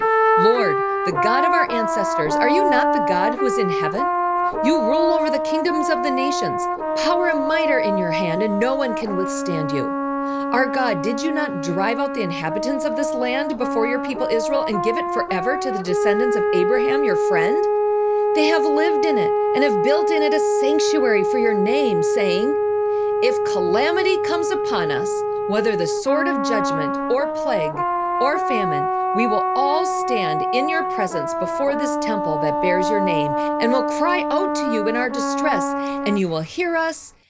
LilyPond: \new Staff \with { instrumentName = "trombone" } { \time 4/4 \tempo 4 = 53 a'8 g'8 f'8 e'8 d'4 g'8 f'8 | dis'4 f'4 dis'2 | cis'2. dis'4 | cis'8 dis'8 f'8 fis'8 gis'2~ |
gis'1~ | gis'2. cis'4 | dis'8 f'8 fis'2~ fis'8 e'8 | d'2. cis'4 | }